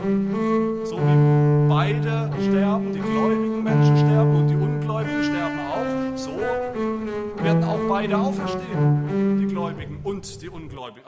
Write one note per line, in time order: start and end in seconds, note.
0.00 0.33 G3
0.33 0.98 A3
0.98 2.33 D3
2.34 3.02 G3
3.02 3.68 A3
3.68 5.03 D3
5.04 5.70 D4
5.70 6.38 C4
6.40 6.74 B3
6.74 7.05 A3
7.05 7.39 G#3
7.41 7.73 E3
7.73 8.06 A3
8.06 8.39 G3
8.41 8.74 F#3
8.74 9.07 D3
9.07 9.74 G3